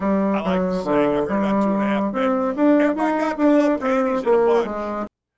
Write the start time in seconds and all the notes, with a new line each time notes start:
0.00 G3
0.44 F#3
0.83 D3
1.28 G3
2.12 C4
2.56 D4
2.95 D#4
3.37 D4
3.80 C4
4.24 A#3
4.64 G#3